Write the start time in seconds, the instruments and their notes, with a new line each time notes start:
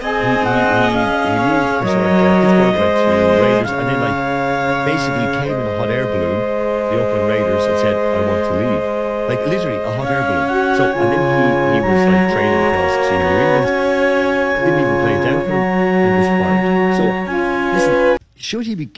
0.00 cello C4, saxophone G#4, violin D#5, clarinet G#5
0.44 clarinet F#5
0.90 cello C#4, clarinet F5
1.37 violin C#5
1.82 cello F#3, saxophone A#4, clarinet D#5
2.73 cello G#3, saxophone G#4, violin C5
3.63 cello C#3, violin C#5, clarinet F5
5.44 cello G#3, violin C5, clarinet D#5
10.00 cello C#4, violin C#5, clarinet F5
10.47 saxophone F#4, clarinet F#5
10.92 cello C#3, saxophone F4, clarinet G#5
11.82 cello F#3, saxophone F#4, clarinet A#5
12.29 cello G#3
12.74 cello A#3
13.23 cello B3
13.62 cello C#4, clarinet G#5
14.56 cello C#3, saxophone F4
15.44 cello F#3, saxophone F#4, clarinet A#5
17.26 cello C#4, saxophone F4, clarinet G#5
17.74 violin B4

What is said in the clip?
he he he he moved, of course, to like uh, Pittsburgh, went to Raiders, and then like basically came in a hot air balloon to the Oakland Raiders and said, "I want to leave." Like literally a hot air balloon. So, and then he he was like traded across to New England. Didn't even play it down for him and gets fired. So, Yeah. listen, should he be?